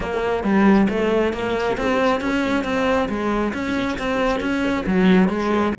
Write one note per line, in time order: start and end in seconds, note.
0.00 0.43 A#3
0.43 0.87 G3
0.89 1.33 A3
1.33 1.77 A#3
1.77 2.20 C4
2.20 2.64 C#4
2.64 3.08 C4
3.08 3.53 G#3
3.53 3.97 C#4
3.98 4.40 C4
4.40 4.84 C#4
4.86 5.28 F#3
5.28 5.72 G#3